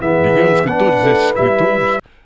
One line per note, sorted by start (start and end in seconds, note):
0.00 0.65 E3
0.00 0.67 B3
0.00 0.67 G#4
0.00 0.66 E5
0.65 0.99 B3
0.65 1.34 D4
0.65 2.00 B4
0.65 1.33 F#5
1.01 1.35 A3
1.34 2.00 G3
1.34 2.00 E4
1.34 2.00 E5